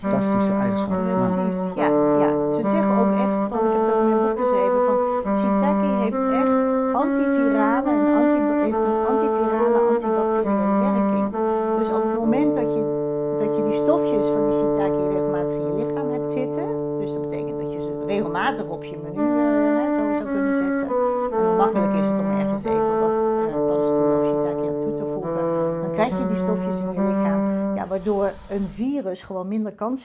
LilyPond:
\new Staff \with { instrumentName = "bassoon" } { \time 4/4 \tempo 4 = 69 g4 fis4 d4 g4 | a4 b4 g4 c'4 | cis'4 d'4 a4 ais8 a8 | g4 a4 d2~ |
d1~ | d2 d'4~ d'16 cis'8. | b8 a8 g4 a4 d4~ | d4 e4 fis4 g4 | }